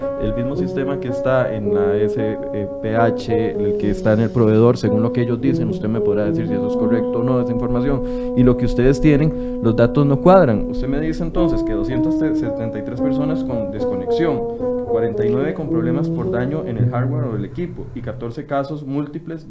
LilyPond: \new Staff \with { instrumentName = "tuba" } { \time 4/4 \tempo 4 = 111 cis'4 fis4 cis'4 gis4 | cis'4. b8 ais8 gis8 fis4~ | fis4 b4 e8 fis8 gis8 e8 | b1~ |
b1~ | b4 e'4 dis'4 cis'4 | c'4 cis'8 b8 ais4 b8 ais8 | gis8 fis8 e4 fis4 b,4 | }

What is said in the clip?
el mismo sistema que está en la SPH, el que está en el proveedor, según lo que ellos dicen, usted me podrá decir si eso es correcto o no, esa información, y lo que ustedes tienen, los datos no cuadran. Usted me dice entonces que 273 personas con desconexión, 49 con problemas por daño en el hardware o el equipo y 14 casos múltiples